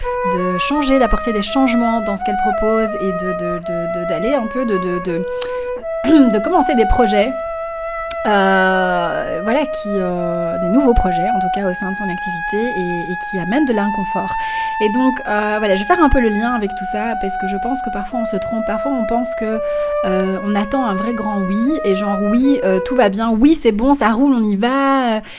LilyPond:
\new Staff \with { instrumentName = "flute" } { \time 4/4 \tempo 4 = 83 b'8 cis''8 dis''4 e''4 fis''8 e''8 | dis''4 e''4 cis''4 b'4 | e''4 fis''4 e''2 | dis''2 e''4 fis''4 |
gis''2. a''4~ | a''4 gis''2 fis''4~ | fis''4 e''2 d''4 | cis''2 dis''4 b'4 | }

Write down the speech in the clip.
de changer, d'apporter des changements dans ce qu'elle propose et de d'aller un peu de de, de, de commencer des projets euh, voilà, qui euh, des nouveaux projets en tout cas au sein de son activité et, qui amènent de l'inconfort. Et donc euh, voilà, je vais faire un peu le lien avec tout ça parce que je pense que parfois on se trompe, parfois on pense que on attend un vrai grand oui et genre oui tout va bien, oui c'est bon, ça roule, on y va,